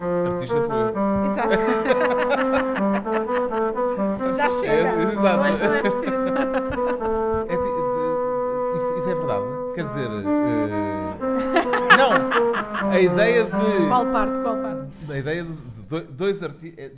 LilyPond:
\new Staff \with { instrumentName = "bassoon" } { \time 4/4 \tempo 4 = 129 f4 ais8 a8 g4 a4 | b4 c'4 g8 a8 b8 a8 | b8 g8 c'8 b8 a4 g4 | a8 b8 c'4. b8 a4 |
b1~ | b4 gis4 d'4 dis'4 | c'4 b4 c'8 ais8 gis8 g8 | f4 g4 c'2 | }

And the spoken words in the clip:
Artista sou eu. Exato. Já chega. É, exato. Não é preciso. É isso, isso é verdade? Quer dizer. eh, não! A ideia de. Qual parte? Qual parte? A ideia de do- dois artistas.